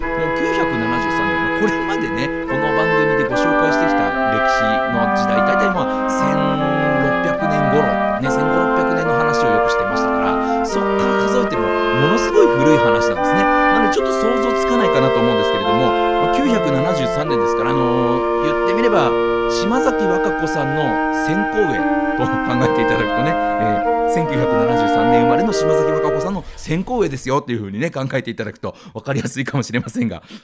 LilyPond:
<<
  \new Staff \with { instrumentName = "flute" } { \time 4/4 \tempo 4 = 73 b'2. c''4 | d''8 e''16 f''16 e''4 d''4 c''4 | d''4 dis''4 c''4 d''4~ | d''8 dis''16 f''16 dis''2 d''4 |
g''4 e''2 f''4 | e''4 d''2. | g''1 | f''4. dis''8 f''4 dis''4 | }
  \new Staff \with { instrumentName = "oboe" } { \time 4/4 gis'2. a'4 | g'2~ g'8 f'8 dis'4 | gis'4 g'4 f'2~ | f'4 ais'4 c''4 ais'4 |
d''4 c''2.~ | c''4 ais'2.~ | ais'2. c''4~ | c''4 ais'2. | }
  \new Staff \with { instrumentName = "clarinet" } { \time 4/4 e'1 | d'4 c'4 b4 c'4~ | c'4 ais4 c'4 ais4 | c'4 g'4 f'2 |
d'4 g'2 f'4 | a'4 f'2. | dis'1~ | dis'4. d'16 c'16 d'4 g'4 | }
  \new Staff \with { instrumentName = "bassoon" } { \time 4/4 e2. a4 | b4 c'4 g4 gis8 g8 | f4 g4 a4 ais4 | a4 g4 a4 ais4 |
b4 c'4 ais4 a4 | f4 ais2 ais,4 | dis4 dis'4. d'8 c'8 ais8 | gis4 ais2 dis4 | }
>>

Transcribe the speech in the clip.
もう973年、まあ、これまでね、この番組でご紹介してきた歴史の時代、大体まあ1600年頃と、ね、1500、600年の話をよくしてましたから、そっから数えてもものすごい古い話なんですね。なんでちょっと想像つかないかなと思うんですけれども、まあ、973年ですから、あのー、言ってみれば、島崎和歌子さんの先行上と考えていただくとね、えー1973年生まれの島崎和歌子さんの先行上ですよっていう風にね、考えていただくと分かりやすいかもしれませんが、